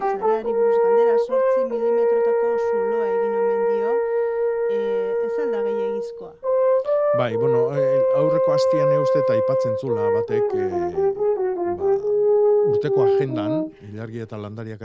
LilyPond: \new Staff \with { instrumentName = "horn" } { \time 4/4 \tempo 4 = 140 g'8 a'8 ais'2 c''4 | ais'1~ | ais'1~ | ais'2. c''4 |
d''4 ais'4 c''2~ | c''2. ais'4 | gis'8 fis'8 f'8 g'8 gis'8 fis'8 f'8 g'8 | gis'2 g'4 dis'4 | }